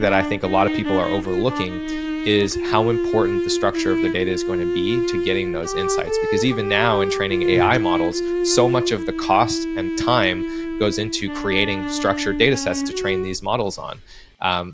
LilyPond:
\new Staff \with { instrumentName = "viola" } { \time 4/4 \tempo 4 = 144 d'4 dis'4 d'8 dis'8 f'8 d'8 | dis'2 f'2~ | f'4 e'4 f'2~ | f'4. g'4 a'4 g'8~ |
g'4. f'4 e'4 f'8~ | f'4. e'2~ e'8~ | e'2. d'4~ | d'2 cis'4 fis'4 | }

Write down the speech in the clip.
that I think a lot of people are overlooking is how important the structure of the data is going to be to getting those insights. Because even now in training AI mm-hmm. models, so much of the cost and time goes into creating structured data sets to train these models on. Um,